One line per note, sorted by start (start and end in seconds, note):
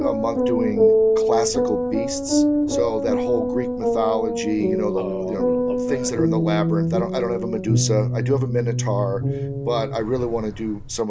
0.00 0.35 C#4
0.35 0.73 B3
0.76 1.52 A3
1.54 1.93 B3
1.93 2.29 C#4
2.29 2.67 D4
2.70 3.07 C#4
3.07 3.81 B3
3.81 4.58 A#3
4.60 5.37 F#3
5.37 6.14 B3
6.15 6.91 E3
6.91 7.68 F#3
7.68 9.21 B2
9.21 9.98 C#3